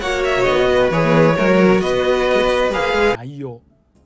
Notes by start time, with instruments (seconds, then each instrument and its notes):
0.00 cello A#3, viola F#4, violin C#5 F#5
0.24 violin E5
0.43 cello B3, violin D#5
0.69 violin B4
0.90 cello E3, viola G#4, violin C#5
1.35 cello F#3, viola F#4, violin A#4
1.81 cello B3, violin B4 D#5
2.71 cello A#3, viola G#4, violin F5
2.93 cello G#3